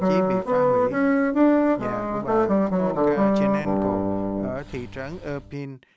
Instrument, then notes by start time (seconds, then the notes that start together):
bassoon
0.00 F#3
0.44 B3
0.90 C#4
1.33 D4
1.79 G#3
2.26 A3
2.48 G3
2.70 F#3
2.94 D3
3.16 G3
3.63 G2